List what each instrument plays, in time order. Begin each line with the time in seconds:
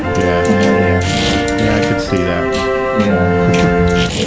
0.00 cello C4 F4, viola A4, trumpet F5
1.04 cello A#3 D4, viola A#4
2.06 cello C4, viola G4, trumpet E5
3.07 cello F3, viola A4, trumpet F5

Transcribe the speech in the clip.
Yeah. I'm out of here. yeah I could see that Yeah.